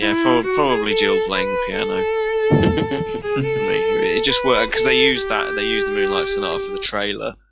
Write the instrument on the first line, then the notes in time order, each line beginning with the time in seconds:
violin
0.01 E4
0.43 F#4
0.68 G#4
0.87 A4
1.31 B4
1.71 A4
3.21 G#4
3.42 A4
4.27 B4
4.73 A4
5.14 G4